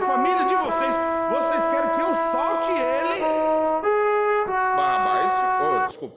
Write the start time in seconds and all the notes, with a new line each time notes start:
0.00 F#4
0.67 E4
3.19 D#4
3.82 G#4
4.47 F#4